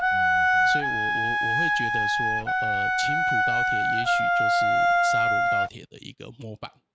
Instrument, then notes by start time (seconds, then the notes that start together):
clarinet
0.00 F#5
0.80 G#5
2.45 F#5
4.05 F5